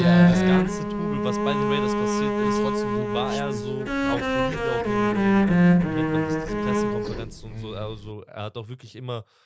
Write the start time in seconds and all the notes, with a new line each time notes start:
0.00 F3
0.35 F#3
0.65 G#3
3.86 C#4
4.20 C4
4.53 A#3
4.85 G#3
5.15 G3
5.49 F3
5.82 D#3
6.47 G#3